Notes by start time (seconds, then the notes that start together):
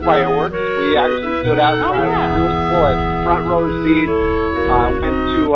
0.00 E3 B3 G#4 E5
0.25 D#5
0.47 F#3 F#4 A#4 C#5
0.92 B3 B4 D#5
1.21 E4 E5
1.43 B2 D#4 F#5
1.67 A4
1.91 E3 B3 G#4 E5
3.57 E4 B4
4.05 A3 A4 C#5
4.52 A#3 F#4
5.00 C4 D#4 D#5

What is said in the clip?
fireworks. We actually stood outside. Oh, It yeah. was really cool. Had front row seats. Uh, went to